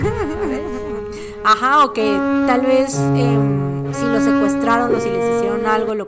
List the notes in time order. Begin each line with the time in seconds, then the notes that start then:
0.01 G#3
1.96 C#4
2.93 C#3
3.91 C#4
4.93 A#3